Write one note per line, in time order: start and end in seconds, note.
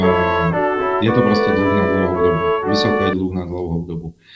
0.00 0.52 A3
0.00 0.52 E4
0.00 0.50 A4
0.00 0.52 C#5
0.52 0.78 D4
0.52 0.79 D4
0.52 1.06 F#4
0.52 1.05 A4
0.79 1.05 C#4
0.79 1.05 E4
1.05 1.31 B3
1.05 1.59 F#4
1.05 2.11 B4
1.05 2.12 D5
1.34 1.59 A3
1.59 2.12 G#3
1.59 2.62 E4
2.12 2.63 A3
2.12 3.13 A4
2.12 2.66 C#5
2.62 3.13 F#3
2.62 3.13 F#4
2.62 3.13 D5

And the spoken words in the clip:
je to prostě dluh na dlouhou dobu. Vysoký dluh na dlouhou dobu.